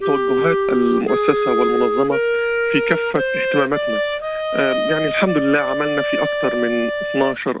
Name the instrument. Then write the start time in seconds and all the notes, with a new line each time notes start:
clarinet
0.00 G4
1.05 G#4
2.10 A#4
3.15 C5
3.71 D5
4.21 D#5
5.26 D5